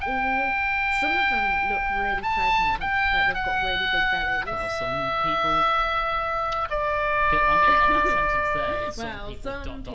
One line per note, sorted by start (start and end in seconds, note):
0.00 2.22 G5
2.22 2.78 A5
2.80 3.34 G5
3.34 4.45 F#5
4.46 6.68 E5
6.70 8.92 D5